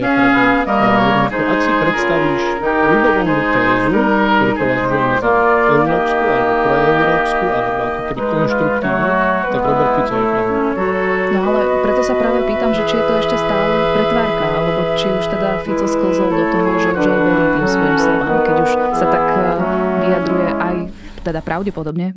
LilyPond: <<
  \new Staff \with { instrumentName = "flute" } { \time 4/4 \tempo 4 = 92 f''4 dis''8 cis''8 c''4 ais'4~ | ais'4 c''4 ais'4 c''4 | d''4 dis''2.~ | dis''8 b'4 cis''4 b'4 cis''8~ |
cis''4. dis''4. e''4~ | e''1 | b'4 cis''4 b'4 a'4 | b'4 gis'4 fis'4 e'4 | }
  \new Staff \with { instrumentName = "oboe" } { \time 4/4 gis'4 ais'4 gis'2 | g'4 gis'4 ais'4 gis'8 g'8 | f'4 g'2.~ | g'8 dis'8 f'8 fis'4~ fis'16 e'4~ e'16~ |
e'8 a'4 b'2~ b'8~ | b'1~ | b'4 a'8 gis'8 fis'2~ | fis'4 e'4 cis'2 | }
  \new Staff \with { instrumentName = "clarinet" } { \time 4/4 cis'4 ais4 dis'4 f'4 | dis'1 | ais1~ | ais8 gis4 a4 b4 a8 |
cis'8 fis'2. gis'8~ | gis'1 | e'2 d'4 cis'4 | b2 a4 gis4 | }
  \new Staff \with { instrumentName = "bassoon" } { \time 4/4 cis'8 b8 g4 gis4 cis4 | dis4 gis4 g4 gis4 | ais4 dis2.~ | dis8 gis4 fis4 gis4 a8~ |
a8 fis4 b4 b,4 e8~ | e1 | gis4 a4 d8 e8 fis8 e8 | dis4 e4 fis4 cis4 | }
>>